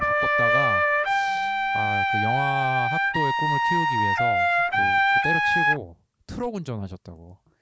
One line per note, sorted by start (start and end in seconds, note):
0.00 1.04 D5
1.05 3.13 G5
3.13 4.17 A#5
4.17 4.69 F5
4.71 5.22 G5
5.22 5.75 G#5